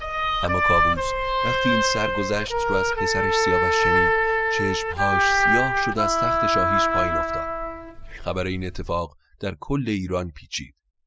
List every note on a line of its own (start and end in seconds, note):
0.00 0.47 D#5
0.47 0.96 D5
0.96 2.46 C5
2.50 2.95 A#4
2.95 4.95 A4
4.96 5.95 G4
5.95 7.95 E4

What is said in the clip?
اما کاووس وقتی این سرگذشت رو از پسرش سیاوش شنید چشمهاش سیاه شد و از تخت شاهیش پایین افتاد. خبر این اتفاق در کل ایران پیچید.